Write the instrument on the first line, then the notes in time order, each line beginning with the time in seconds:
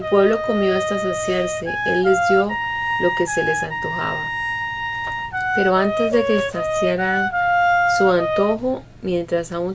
clarinet
0.00 D#5
1.64 G#5
2.03 F5
2.48 A#5
3.26 G#5
3.69 A#5
5.32 F#5
5.73 D#5
6.11 C#5
6.53 D#5
6.97 F#5
7.31 F5
8.17 D#5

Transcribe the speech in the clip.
pueblo comió hasta saciarse, él les dio lo que se les antojaba. Pero antes de que saciaran su antojo, mientras aún